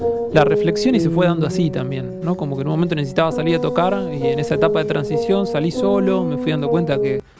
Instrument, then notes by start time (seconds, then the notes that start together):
tuba
0.00 A#3
0.32 G#3
0.91 E3
1.48 F#3
3.29 B3
4.21 A#3
4.51 G#3
5.10 A#3
5.74 B3
6.64 A#3
6.90 G#3